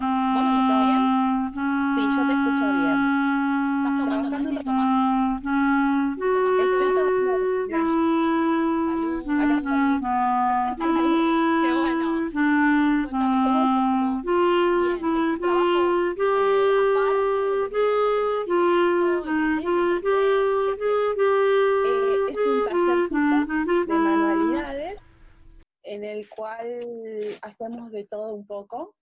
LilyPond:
\new Staff \with { instrumentName = "clarinet" } { \time 4/4 \tempo 4 = 78 c'2 cis'2~ | cis'2 c'4 cis'4 | fis'2 e'2 | d'8 cis'8 b4 e'2 |
d'4 c'4. f'4 e'8 | f'4 g'2 gis'4 | f'4 dis'8 f'8 g'4 gis'8 g'8~ | g'4 gis'8 f'8 d'8 dis'16 f'16 e'4 | }